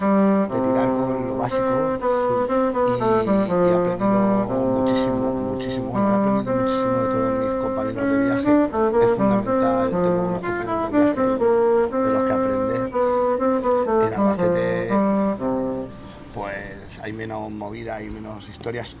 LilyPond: \new Staff \with { instrumentName = "bassoon" } { \time 4/4 \tempo 4 = 121 g4 c2 c'4 | b4 c'8 b8 a8 g8 f4 | g4 c2. | g4 c'2. |
cis'4 d'8 a8 ais8 g8 c'4 | f4 f'8 e'8 d'8 c'8 ais4 | c'2 b4 c'8 b8 | a8 g8 f4 g4 c4 | }